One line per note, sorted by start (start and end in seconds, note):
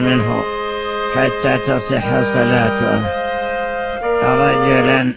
0.00 1.99 G#3
0.00 2.00 G#4
0.00 1.99 C5
0.00 1.99 D#5
1.99 2.98 G3
1.99 3.02 A#4
1.99 3.99 D#5
1.99 2.99 G5
2.98 3.98 G#3
2.98 4.01 C5
2.98 4.98 F5
4.01 4.98 A#3
4.01 4.50 A#4
4.01 4.98 D5
4.50 4.98 G#4